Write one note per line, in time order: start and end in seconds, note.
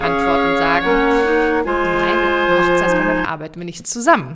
0.00 0.84 C#4
0.00 0.82 G#4
0.00 1.62 C#5
0.00 0.81 F5
0.81 1.65 A#3
0.81 1.23 C#4
0.81 1.63 F#5
1.23 1.63 D#4
1.63 2.47 G#3
1.63 2.86 F4
1.63 3.25 C5
1.63 3.25 G#5
2.47 3.25 F3
2.86 3.25 D#4